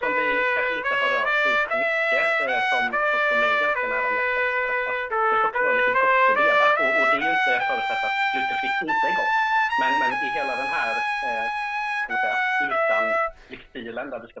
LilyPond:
\new Staff \with { instrumentName = "trumpet" } { \time 4/4 \tempo 4 = 144 b'2 cis''4 d''4 | e''2 fis''4 d''4~ | d''4 b'2.~ | b'16 a'4 b'4 c''4 d''8.~ |
d''16 e''4 fis''4 g''4.~ g''16~ | g''4~ g''16 a''2 ais''8.~ | ais''16 gis''2.~ gis''8.~ | gis''4 fis''4. e''4. | }